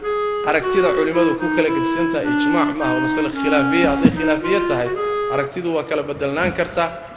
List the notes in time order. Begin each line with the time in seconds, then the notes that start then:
0.00 G#4
0.60 F#4
1.10 E4
1.37 D#4
1.65 E4
2.20 D4
2.76 D#4
3.31 C#4
4.12 D#4
4.40 F4
4.83 F#4
4.94 G#4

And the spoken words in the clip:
aragtida culimmadu ku kala gedisan tahay ijmaac maaha waa masale khilaafiya hadday khilaafiye tahay aragtidu waa kala bedelnaan karta.